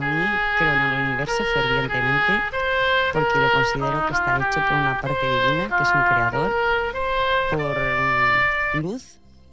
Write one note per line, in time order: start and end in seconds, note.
0.00 1.26 G#4
1.26 1.88 A#4
1.88 2.51 G#4
2.52 3.14 C5
3.14 3.77 A#4
3.80 4.11 D#4
4.11 4.39 F4
4.39 5.02 G4
5.05 5.68 C5
5.69 6.32 F4
6.32 6.93 A#4
6.93 7.56 C5
7.58 8.81 D5